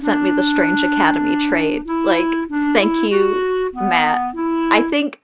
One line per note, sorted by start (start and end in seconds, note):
0.00 1.85 D4
1.85 2.47 E4
2.48 2.78 D4
2.78 3.09 E4
3.09 3.71 F#4
3.71 4.33 B3
4.33 4.93 E4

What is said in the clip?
sent me the Strange Academy trade. Like, thank you, Matt. I think